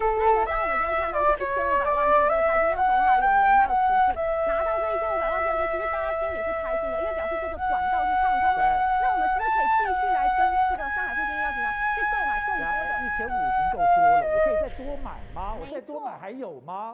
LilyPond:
\new Staff \with { instrumentName = "flute" } { \time 4/4 \tempo 4 = 131 a'4 e''4. d''8 cis''4 | d''4 e''4 fis''4 g''4 | fis''4 e''2.~ | e''1~ |
e''8 fis''2.~ fis''8~ | fis''8 a''4 fis''2 gis''8~ | gis''1~ | gis''4 fis''4 f''4 dis''4 | }